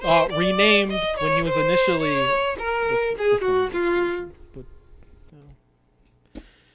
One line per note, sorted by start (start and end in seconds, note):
0.00 0.29 C5
0.29 0.86 D5
0.89 1.16 D#5
1.16 1.45 C#5
1.45 1.99 C5
1.99 2.56 C#5
2.58 3.15 A#4
3.18 3.41 G#4
3.41 3.70 F#4
3.72 4.30 F4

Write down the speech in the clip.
uh renamed when he was initially the the final solution, but you know.